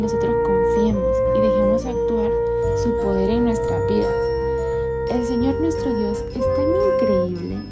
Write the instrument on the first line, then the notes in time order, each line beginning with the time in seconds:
horn
0.00 A#4
0.93 C5
1.84 A#4
6.38 C5